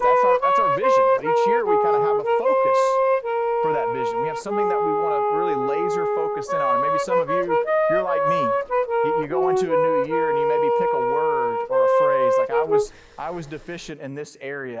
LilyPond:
\new Staff \with { instrumentName = "saxophone" } { \time 4/4 \tempo 4 = 149 b'4 cis''4 c''4 ais'4 | gis'4. ais'8 c''2 | ais'2. gis'4~ | gis'1 |
cis''4. b'8 cis''8 ais'8 dis''4 | cis''4. b'8 ais'4 fis'4 | b'4 ais'2.~ | ais'4 c''2 ais'8 gis'8 | }